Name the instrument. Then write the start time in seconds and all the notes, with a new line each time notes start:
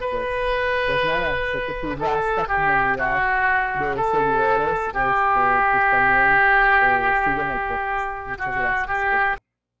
oboe
0.00 B4
1.99 A4
2.48 G4
2.98 F#4
3.96 A4
4.94 G4
8.38 F#4
8.87 G4